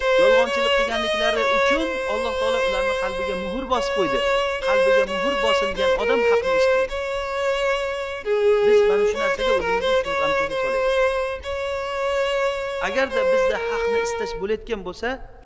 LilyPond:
\new Staff \with { instrumentName = "violin" } { \time 4/4 \tempo 4 = 133 c''4 cis''4 dis''4 cis''4 | c''1~ | c''16 cis''2 c''4 cis''8.~ | cis''8. c''8 ais'4 c''4 cis''8.~ |
cis''2~ cis''16 gis'4.~ gis'16~ | gis'16 cis''8 c''8 ais'8 c''8 cis''4 c''8.~ | c''4~ c''16 cis''2~ cis''8.~ | cis''4 c''4 ais'2 | }